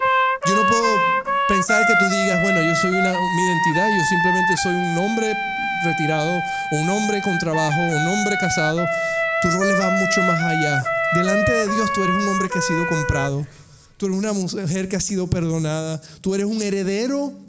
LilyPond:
\new Staff \with { instrumentName = "trumpet" } { \time 4/4 \tempo 4 = 144 c''4 cis''4 c''4 cis''4 | f''4 e''2 f''8 ais''8~ | ais''4 a''2 g''4~ | g''1~ |
g''2 a''8 g''8 fis''4~ | fis''4 e''2 d''8 e''8~ | e''4 fis''4 e''4 dis''4 | cis''2 b'2 | }